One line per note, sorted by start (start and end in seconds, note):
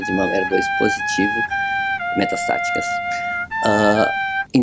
0.00 0.50 G#5
0.51 0.98 G5
0.98 1.48 G#5
1.49 1.99 G5
1.99 3.49 F5
3.50 3.95 A5
3.95 4.45 G5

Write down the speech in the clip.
de mama R2 positivo metastáticas. Uh, em